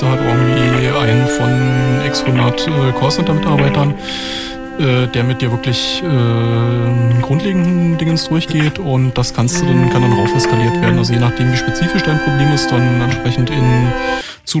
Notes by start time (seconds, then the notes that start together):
0.00 E4 A4 E5
0.06 C#4
0.81 D4 F#5
1.58 C4
2.39 B3 B4 G5
3.17 G3
3.95 C4 E4 C5
9.49 F3 F4 A5
9.88 G3
10.31 A3
10.67 F3
11.07 C4 E4 G5
13.44 A3 A5
13.82 C4 B4 G5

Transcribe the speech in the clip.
du halt irgendwie einen von x 100 äh, Callcenter-Mitarbeitern, äh, der mit dir wirklich äh, grundlegenden Dingens durchgeht und das kannst du dann, kann dann rauf eskaliert werden. Also je nachdem, wie spezifisch dein Problem ist, dann entsprechend in zu